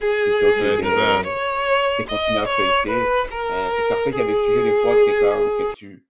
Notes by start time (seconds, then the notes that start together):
0.00 G#4
0.82 A#4
1.23 C#5
2.08 D#5
2.45 C#5
2.86 B4
3.31 A#4
4.11 G#4